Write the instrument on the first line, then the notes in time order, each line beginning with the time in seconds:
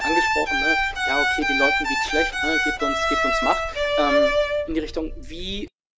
violin
0.00 A5
0.46 G5
0.95 F#5
1.41 G5
1.84 A5
2.08 G5
2.32 F#5
2.79 E5
3.75 D5